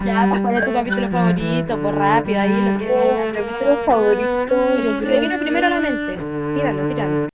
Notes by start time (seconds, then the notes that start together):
0.00 G3
0.57 A3
0.86 G3
1.11 F3
1.39 E3
1.68 D3
2.25 G3
2.80 A3
3.34 A#3
3.92 B3
4.48 C#4
5.02 D4
6.19 D3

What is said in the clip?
ya, pues cuál es tu capítulo favorito, por rápido, ahí lo que oh, venga primero. capítulo favorito, yo se le vino primero a la mente. Tíralo, tíralo.